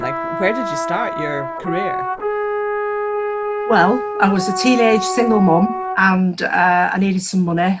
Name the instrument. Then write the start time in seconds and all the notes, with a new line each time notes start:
trombone
0.00 E4
1.64 F#4
2.20 G#4
4.36 F#4